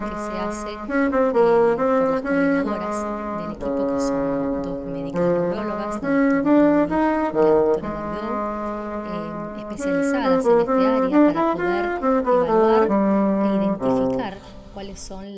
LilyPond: \new Staff \with { instrumentName = "bassoon" } { \time 4/4 \tempo 4 = 135 gis2 cis'8 c'8 ais4 | c'4 cis'4 gis2 | cis2.~ cis8 f8~ | f8 gis4 cis'4 d'4 dis'8~ |
dis'8 dis4 gis2~ gis8~ | gis2 cis'4 c'8 ais8 | c'4 d'8 e'8 f'4 c'8 b8 | a4 g2 c4 | }